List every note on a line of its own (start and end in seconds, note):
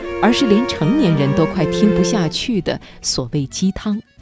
0.00 0.78 A#3
0.00 0.76 F4
0.00 1.56 A#4
0.00 0.79 C#5
0.80 1.56 G3
0.80 1.53 A#3
0.80 1.17 D#5
1.17 1.55 C#5
1.53 2.33 F3
1.53 2.29 F4
1.53 2.32 A4
1.53 2.32 C5